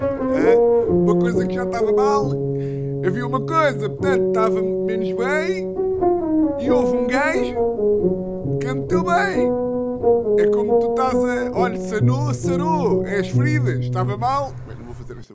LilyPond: \new Staff \with { instrumentName = "tuba" } { \time 4/4 \tempo 4 = 135 cis'8 c'8 ais4 f4 fis4 | gis4 cis2.~ | cis4 fis2.~ | fis4 fis'8 f'8 dis'8 cis'8 b4 |
cis'8 b8 ais8 gis8 fis4 cis4 | fis4 b4. ais8 gis4 | ais4 b4 fis4 b,4 | f4 fis4 b,2 | }